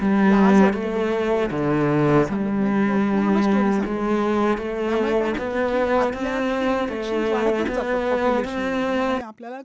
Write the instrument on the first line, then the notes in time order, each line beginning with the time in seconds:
cello
0.00 G3
0.73 A3
1.50 D3
2.28 G3
3.85 G#3
4.57 A3
5.37 B3
6.13 C4
6.88 A3
7.68 B3
8.44 C4